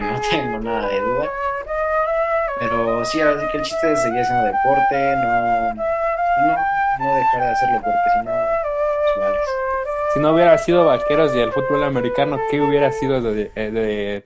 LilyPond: \new Staff \with { instrumentName = "flute" } { \time 4/4 \tempo 4 = 146 gis'4. ais'8 b'4 cis''4 | dis''4 e''4 cis''4 dis''4~ | dis''4 e''4 fis''4 g''4 | f''2 e''4 f''4 |
g''4 a''4 g''4 f''4 | e''4 d''2 c''4 | d''4 e''4 d''2 | c''4 b'4 a'2 | }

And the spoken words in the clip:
no tengo nada de duda. Pero sí, ahora sí que el chiste es seguir haciendo deporte, no, pues no, no dejar de hacerlo, porque si no, pues vales si no hubiera sido vaqueros y el fútbol americano, ¿qué hubiera sido de, eh,